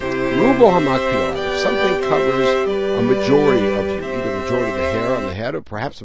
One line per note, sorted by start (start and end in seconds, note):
0.00 0.66 C3
0.00 0.65 E4
0.00 0.65 G4
0.00 0.67 C5
0.65 1.33 C4
0.65 5.32 G4
0.65 1.31 C5
0.65 1.35 E5
1.33 1.99 B3
1.33 1.99 D5
1.33 2.01 G5
1.99 2.65 C4
1.99 2.66 C5
1.99 2.66 E5
2.65 3.99 G3
2.65 4.01 B4
2.65 3.99 D5
4.00 5.33 C4
4.00 5.33 C5
4.00 5.33 E5